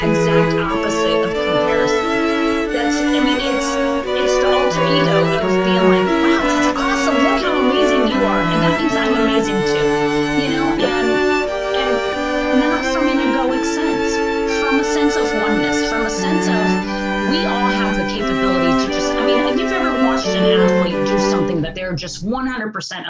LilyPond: <<
  \new Staff \with { instrumentName = "violin" } { \time 4/4 \tempo 4 = 89 b'4 cis''4 d''8 e''4. | fis''2 d''4 cis''8 d''16 e''16 | cis''4 e''4 fis''8 e''8 d''4 | e''2 fis''2 |
a''4 g''2. | a''4. g''8 fis''2 | a''4 g''2 e''4 | d''4 e''4 d''8 c''8 b'4 | }
  \new Staff \with { instrumentName = "violin" } { \time 4/4 gis'4 a'2.~ | a'8 b'8 cis''4 b'2 | ais'4. b'8 cis''4 fis'4 | b'4 a'2. |
d''2. c''8 ais'8 | a'1~ | a'4 b'2 g'4~ | g'2 a'4 g'4 | }
  \new Staff \with { instrumentName = "viola" } { \time 4/4 e'2 d'4 e'4 | d'4 cis'4 fis'4 g'4 | fis'4 e'8 d'8 cis'4 d'4~ | d'4 cis'4 d'4. e'8 |
fis'4 g'4 d'4 e'4~ | e'2 d'2~ | d'2. c'4 | d'4 c'4 a4 d'4 | }
  \new Staff \with { instrumentName = "cello" } { \time 4/4 e4 a4 b4 cis'4 | d'4 ais4 b4 e4 | fis4 cis'8 b8 ais4 b8 a8 | g8 e8 a4 d2 |
d'4 ais4 b4 c'4 | cis'2 d'2 | fis4 g2 c'4 | b4 c'4 fis4 g4 | }
>>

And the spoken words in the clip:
exact opposite of comparison. That's i mean it's it's the alter ego of being like wow that's awesome. Look how amazing you are. And that means i'm amazing too you know Yep. and and not from an egoic sense from a sense of oneness from a sense of we all have the capability to just i mean you've ever watched an athlete do something that they're just 100%